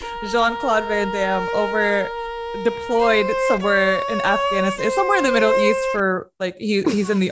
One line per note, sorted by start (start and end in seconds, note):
0.01 2.99 A#4
2.99 3.59 C5
3.60 4.77 C#5
4.77 5.97 C5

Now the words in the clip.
Jean Claude Van Damme over deployed somewhere in Afghanistan, somewhere in the Middle East for like he, he's in the